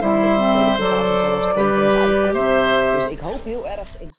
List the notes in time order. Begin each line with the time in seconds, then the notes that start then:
0.00 G3 E4 C5 E5
0.38 C4
0.78 F#3 A4 D5
1.55 G3 G4 B4
2.33 C3 C5 E5